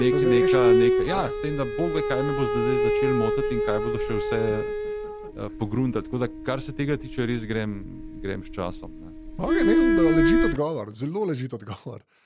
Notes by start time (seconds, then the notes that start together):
0.00 F#4
1.07 G#4
5.27 D#4
9.47 E4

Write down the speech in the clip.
Nek, neka, neka, ja, ja, s tem, da Bog ve, kaj me bo zdaj začel motiti in kaj bodo še vse uh, pogruntati. Tako da, kar se tega tiče, res grem, grem s časom. Ne. Okay, ne znam, da ležit odgovor, zelo ležit odgovor.